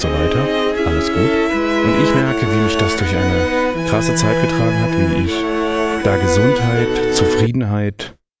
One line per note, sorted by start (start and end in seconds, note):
0.00 0.75 C4
0.00 0.77 D#4
0.00 1.14 G#4
0.00 0.75 D#5
0.75 1.50 C#4
0.75 3.00 E4
0.75 2.25 E5
1.14 1.49 A4
1.49 2.23 G#3
1.49 2.24 B4
2.23 2.98 A3
2.23 3.01 C#5
2.23 3.75 F#5
3.00 3.74 B3
3.00 3.73 D#4
3.00 5.26 B4
3.73 5.24 E3
3.73 6.73 E4
3.73 5.26 G#5
5.25 6.00 A3
5.25 6.00 C#5
5.25 7.47 F#5
6.00 6.74 B3
6.00 6.75 B4
6.74 7.47 B2
6.74 7.47 D#4
6.74 7.47 A4